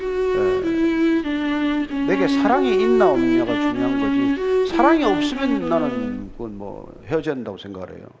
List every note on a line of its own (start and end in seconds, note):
0.00 0.62 F#4
0.62 1.23 E4
1.23 1.86 D4
1.90 2.52 C#4
2.52 3.14 F#4
3.14 3.45 E4
3.47 3.74 D4
3.74 4.36 C#4
4.36 4.68 F#4
4.71 5.00 E4
5.00 5.31 D4
5.34 5.60 C#4
5.60 6.22 B3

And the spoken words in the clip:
에, 내게 사랑이 있나 없냐가 중요한 거지. 사랑이 없으면 나는 그건 뭐 헤어져야 된다고 생각을 해요.